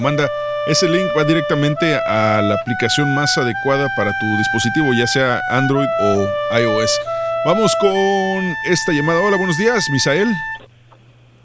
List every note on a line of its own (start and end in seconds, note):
0.00 1.75 D5
1.75 2.63 E5
2.66 3.52 F#5
3.52 5.27 G5
5.27 5.71 F#5
5.74 6.16 E5
6.16 7.04 D5
7.04 7.93 E5
7.94 10.58 A5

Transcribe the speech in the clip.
manda. Ese link va directamente a la aplicación más adecuada para tu dispositivo, ya sea Android o iOS. Vamos con esta llamada. Hola, buenos días, Misael.